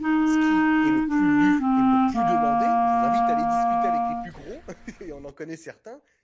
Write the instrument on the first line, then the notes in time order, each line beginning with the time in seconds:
clarinet
0.00 D#4
1.07 D4
1.59 C4
2.13 A#3